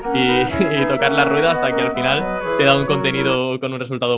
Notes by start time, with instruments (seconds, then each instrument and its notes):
0.00 bassoon A#3, clarinet C#4, oboe A#4, flute F#5
0.25 bassoon B3, clarinet D#4
0.48 bassoon C#4, clarinet E4, oboe G#4, flute E5
0.71 bassoon B3, clarinet D#4
0.97 bassoon A#3, clarinet C#4, oboe F#4
1.45 clarinet B3, bassoon B3, flute D#5
1.69 bassoon A#3, clarinet C#4
1.90 bassoon G#3, clarinet B3, oboe B4, flute E5
2.17 bassoon F#3, flute D#5
2.40 bassoon E3, clarinet G#4, flute C#5
2.86 bassoon F#3, clarinet F#4, oboe A#4
3.12 clarinet E4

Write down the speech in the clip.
Y, y tocar la rueda hasta que al final te da un contenido con un resultado